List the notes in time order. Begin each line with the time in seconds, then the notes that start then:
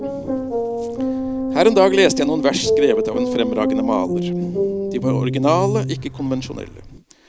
0.00 C#4
0.26 C4
0.50 A#3
0.97 C4
2.64 A3
3.13 B3
3.59 C4
4.07 F3
4.53 G3
5.01 C3